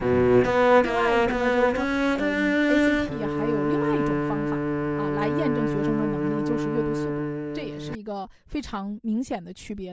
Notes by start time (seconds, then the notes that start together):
0.00 B2
0.44 B3
0.84 A#3
1.31 B3
1.76 C#4
2.19 D4
3.08 D3